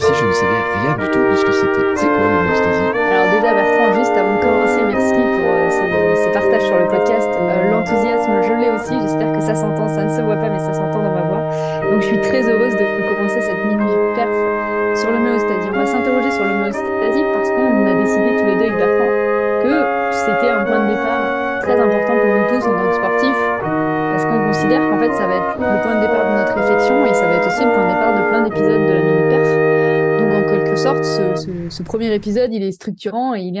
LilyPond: <<
  \new Staff \with { instrumentName = "trumpet" } { \time 4/4 \tempo 4 = 61 d''4 ais'4 c''4 d''8 dis''8 | f''4 dis''2 f''4~ | f''4 g''2. | dis''2 c''2 |
f''4 dis''2. | f''4 fis''4 dis''4 d''4 | dis''2 fis''4 f''4~ | f''4 dis''2. | }
  \new Staff \with { instrumentName = "horn" } { \time 4/4 ais'4 g'4 a'4 ais'4 | gis'4 g'4 c''2 | ais'1~ | ais'2 gis'2~ |
gis'4 g'4 gis'4 c''4 | cis''2 b'4 ais'4~ | ais'2 dis''8 cis''8 b'4 | ais'8 gis'8 g'2. | }
  \new Staff \with { instrumentName = "trombone" } { \time 4/4 f'4 g'4 f'8 dis'8 d'4~ | d'4 dis'8 d'8 dis'2 | d'4 dis'2.~ | dis'1 |
cis'4 dis'2 gis'4~ | gis'4 cis'4 gis'4 f'4 | fis'4. f'8 dis'2 | d'4 ais2. | }
  \new Staff \with { instrumentName = "tuba" } { \time 4/4 ais4 dis'4 d'8 c'8 ais4~ | ais8 b8 c'8 ais8 gis8 g8 gis8 f8 | ais4 dis2. | g2 gis2 |
cis'2 c'4 gis4 | cis'4 ais4 gis4 ais4 | dis4 dis'8 cis'8 b8 ais8 gis4 | ais4 dis2. | }
>>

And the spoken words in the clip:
si je ne savais rien du tout de ce que c'était. C'est quoi l'homéostasie? Alors déjà, Bertrand, juste avant de commencer, merci pour euh, ce, ces partages sur le podcast. Euh, L'enthousiasme, je l'ai aussi. J'espère que ça s'entend. Ça ne se voit pas, mais ça s'entend dans ma voix. Donc, je suis très heureuse de commencer cette mini perf sur l'homéostasie. On va s'interroger sur l'homéostasie parce qu'on a décidé tous les deux avec Bertrand que c'était un point de départ très important pour nous tous en tant que sportifs parce qu'on considère qu'en fait, ça va être le point de départ de notre réflexion et ça va être aussi le point de départ de plein d'épisodes de la Minute Perf. Donc, en quelque sorte, ce, ce, ce, premier épisode, il est structurant et il est